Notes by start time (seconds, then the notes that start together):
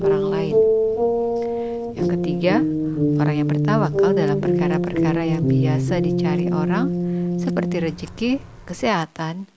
0.00 G3
0.50 A3
0.96 A#3
1.99 F3
2.45 D#3
2.94 D3
3.93 G3
4.43 F3
4.93 E3
5.41 C3
5.87 F3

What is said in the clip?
orang lain. Yang ketiga, orang yang bertawakal dalam perkara-perkara yang biasa dicari orang, seperti rezeki, kesehatan,